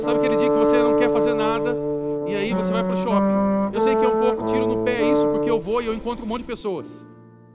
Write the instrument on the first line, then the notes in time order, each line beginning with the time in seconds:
bassoon
0.00 D3
2.49 F#3
3.08 G3
3.74 A3
4.37 A2
4.97 D3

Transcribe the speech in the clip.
Sabe aquele dia que você não quer fazer nada e aí você vai para o shopping? Eu sei que é um pouco tiro no pé isso, porque eu vou e eu encontro um monte de pessoas.